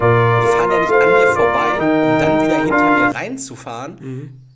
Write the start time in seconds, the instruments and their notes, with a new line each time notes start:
0.00 tuba A#2, trombone F4, horn A#4, trumpet D5
0.44 tuba A#3
0.69 trumpet D#5
0.87 tuba A3, horn C5, trumpet F5
1.35 tuba A#3, horn A#4, trumpet D5
1.78 tuba D#3, trombone D#4, trumpet G5
2.23 tuba D#4
2.70 tuba D4, trombone F4, trumpet F5